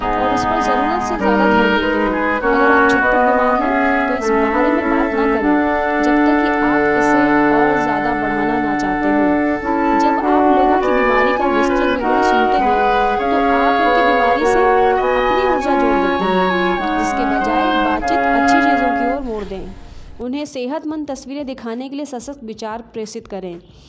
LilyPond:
<<
  \new Staff \with { instrumentName = "flute" } { \time 4/4 \tempo 4 = 100 gis'2 ais'4 b'4 | cis''4 dis''4 e''2~ | e''4 fis''2.~ | fis''1 |
a''4 fis''4 gis''2 | fis''2 f''2 | fis''4 gis''2 ais''8 gis''8 | fis''2 f''2 | }
  \new Staff \with { instrumentName = "oboe" } { \time 4/4 dis'2 ais'4. gis'8 | fis'2 gis'4 a'4~ | a'1~ | a'1~ |
a'2 d''4 cis''8 b'8 | ais'4 b'4 cis''2~ | cis''4 dis''4 cis''2~ | cis''4 c''4 gis'2 | }
  \new Staff \with { instrumentName = "clarinet" } { \time 4/4 b2 dis'2 | cis'4 b2 cis'8 d'8 | e'8 cis'8 d'2.~ | d'1 |
e'4 fis'2 f'4 | fis'4 gis'2. | fis'2 f'4 fis'8 f'8 | dis'8 cis'8 dis'4 cis'2 | }
  \new Staff \with { instrumentName = "bassoon" } { \time 4/4 gis,4 gis4 g4 gis4 | ais4 b4 cis'4 a8 b8 | cis'8 a8 d'2 d4~ | d2. d'4 |
cis'4 d'4 b4 cis'4 | dis'4 gis4 cis'4 b4 | ais4 b4 cis'4 fis4 | gis2 cis2 | }
>>